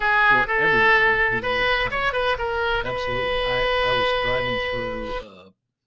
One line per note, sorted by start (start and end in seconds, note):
0.00 0.47 G#4
0.47 1.42 A4
1.42 1.90 B4
1.90 2.12 C#5
2.12 2.36 B4
2.38 2.84 A#4
2.84 5.22 B4